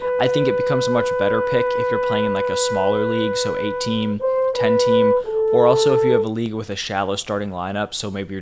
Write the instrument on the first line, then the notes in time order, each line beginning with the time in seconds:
horn
0.00 B4
4.20 C5
4.53 B4
5.24 A4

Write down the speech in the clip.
I think it becomes a much better pick if you're playing in like a smaller league, so 8 team, 10 team, or also if you have a league with a shallow starting lineup, so maybe you